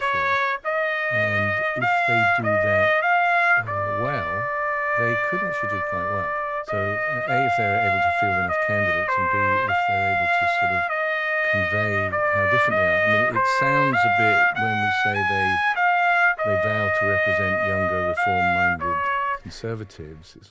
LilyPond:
\new Staff \with { instrumentName = "trumpet" } { \time 4/4 \tempo 4 = 99 cis''4 dis''2 f''4 | dis''4 f''4 d''2~ | d''2. dis''4 | f''2 dis''4 c''4 |
f''2 dis''2 | d''4 dis''4 c''4 f''4 | fis''4 gis''4 f''4 dis''4~ | dis''2 f''4 cis''4 | }